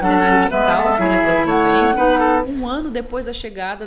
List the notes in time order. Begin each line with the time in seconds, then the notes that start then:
0.00 F#3 D4 A4 F#5
0.22 C#4
0.49 G#3 B3 B4 E5
0.77 A4
0.97 F#3 E4 G#4
1.22 E3
1.45 A3 C#5 F#5
1.95 B3 D#4 B4
2.19 A4